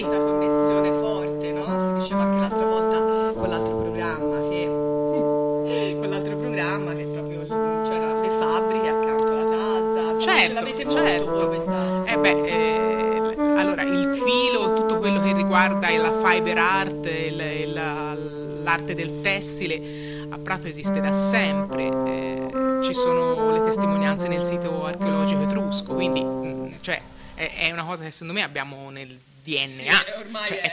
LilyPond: \new Staff \with { instrumentName = "bassoon" } { \time 4/4 \tempo 4 = 72 d2 fis8 g8 a4 | a,4 d2.~ | d4 a2.~ | a4 d8 e8 fis8 d8 a4 |
d'8 cis'8 b8 a8 g4 a4 | d1~ | d4 g4 c4 c'8 b8 | a8 g8 f4 g4 c4 | }